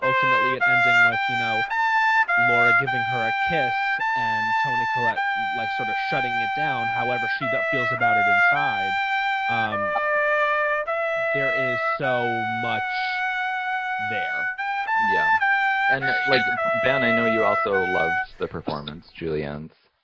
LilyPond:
\new Staff \with { instrumentName = "trumpet" } { \time 4/4 \tempo 4 = 105 c''4 f''4 g''4 a''4 | f''4 g''2 a''4~ | a''4 g''2.~ | g''4 e''4 f''4 g''4~ |
g''4 d''2 e''4~ | e''4 fis''2.~ | fis''4. g''8 a''4 g''4 | fis''4 e''2 fis''4 | }